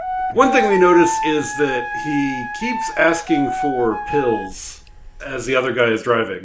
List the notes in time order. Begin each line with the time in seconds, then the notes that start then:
0.00 F#5
0.37 G5
0.68 A5
1.32 G#5
2.60 A5
2.91 G#5
3.25 F#5
3.88 G#5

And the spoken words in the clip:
one thing we notice is that he keeps asking for pills as the other guy is driving.